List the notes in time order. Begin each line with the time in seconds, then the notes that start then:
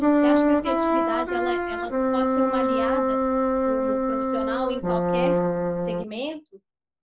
0.00 D4
0.64 E4
1.26 F4
1.90 C4
4.82 F3